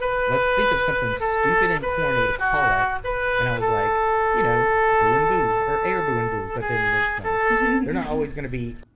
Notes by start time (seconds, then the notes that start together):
0.00 B4
1.20 A4
1.82 B4
2.39 F#4
3.04 B4
3.60 A4
6.60 G#4
7.24 A4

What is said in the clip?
let's think of something stupid and corny to call it. And I was like, you know, Boo and Boo or Air Boo and Boo. But then there's no. They're not always going to be